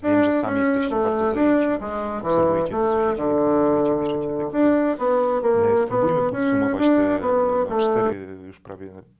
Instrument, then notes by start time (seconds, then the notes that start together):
bassoon
0.02 D4
0.45 C#4
0.90 A3
1.34 D4
1.80 G#3
2.22 E3
2.71 A3
3.16 D3
4.52 D4
4.98 B3
5.42 A#3
5.89 B3
6.31 C#4
6.77 D4
7.20 B3
7.69 A3